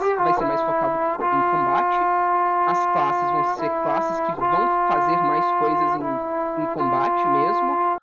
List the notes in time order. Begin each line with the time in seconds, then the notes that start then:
0.00 G4
0.17 F4
0.39 E4
1.20 F4
3.57 E4
4.40 F4
6.00 E4
6.79 F4